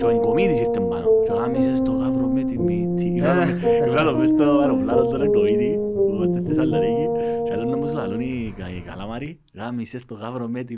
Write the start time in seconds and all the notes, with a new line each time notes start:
0.00 A#3
1.03 A3
1.28 A#3
1.53 C4
2.58 F3
3.63 A#3
4.13 D#4
4.38 D4
4.62 C4
4.91 A#3
5.17 G#3
5.95 G3
6.18 F3
6.47 D#3
6.71 A#3